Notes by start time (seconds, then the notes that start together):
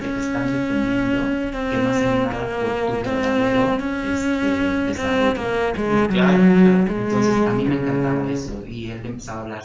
0.00 C#4
1.53 C4
2.31 A#3
3.05 C4
3.79 C#4
4.97 C4
5.35 A#3
5.77 G#3
6.09 F#3
6.88 G#3
7.70 C#3